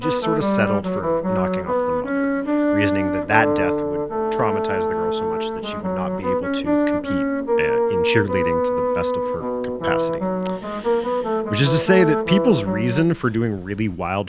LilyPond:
\new Staff \with { instrumentName = "bassoon" } { \time 4/4 \tempo 4 = 147 b8 a8 g4 fis8 e8 fis4 | b4 cis'4 d'2 | d2 a2~ | a4.~ a16 gis8 fis4 b8 cis'16~ |
cis'16 d'4 cis'4 ais4.~ ais16~ | ais16 b2~ b8. b,4 | e4 fis4 gis8 ais8 b8 a8 | gis8 e8 a4 e4 fis4 | }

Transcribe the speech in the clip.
just sort of settled for knocking off the mother, reasoning that that death would traumatize the girl so much that she would not be able to compete uh, in cheerleading to the best of her capacity. Which is to say that people's reason for doing really wild